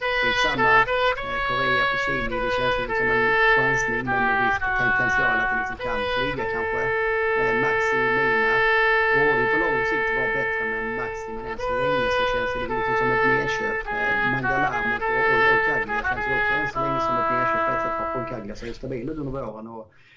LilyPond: \new Staff \with { instrumentName = "oboe" } { \time 4/4 \tempo 4 = 104 b'4 a'8 b'8 cis''2 | b'4 a'2 g'4 | fis'2 b'4 a'4~ | a'1~ |
a'1 | b'2 a'2 | gis'4 fis'8 gis'8 a'4. gis'16 fis'16 | gis'4 e'2. | }